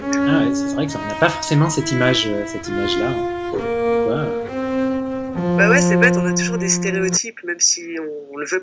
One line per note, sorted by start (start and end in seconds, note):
0.00 0.88 C#4
0.88 1.77 D#4
1.77 2.64 E4
2.64 3.53 F4
3.59 4.48 A#3
4.48 5.35 C4
5.35 7.14 F3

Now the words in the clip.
Ah ouais, c'est vrai que ça, on n'a pas forcément cette image, cette image là. Hein. Comme quoi. Euh, bah ouais, c'est bête, on a toujours des stéréotypes, même si on, ne le veut